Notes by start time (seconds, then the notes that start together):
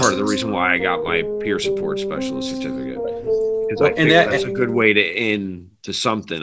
0.00 C4
0.79 A#3
1.06 G#3
1.62 G3
2.15 C4
2.95 A#3
3.24 A3
3.75 A#3
4.00 G#3
4.29 G3